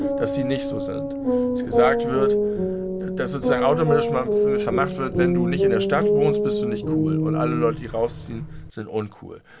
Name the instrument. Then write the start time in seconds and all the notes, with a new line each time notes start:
tuba
0.00 C#4
1.25 B3
1.72 A#3
2.13 G#3
2.56 F#3
3.42 B3
3.85 A#3
4.25 G#3
4.69 F#3
5.14 F3
5.57 G3
5.97 G#3
6.83 D#3